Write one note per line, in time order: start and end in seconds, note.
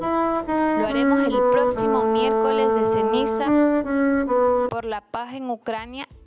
0.00 0.42 E4
0.47 0.88 D#4
0.88 1.30 C#4
1.30 1.72 B3
1.75 3.44 A3
3.44 3.83 D4
3.83 4.26 C#4
4.26 4.69 B3